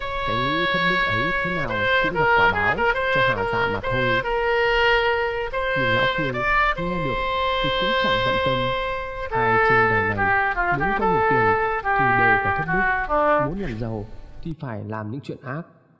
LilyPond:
\new Staff \with { instrumentName = "oboe" } { \time 4/4 \tempo 4 = 142 cis''1 | c''4 ais'4 gis'8 ais'8 c''4 | ais'4 c''4 ais'2~ | ais'4 c''2 d''4 |
c''1~ | c''2 a'2 | g'4 f'8 g'8 a'2 | g'2 fis'4 d'4 | }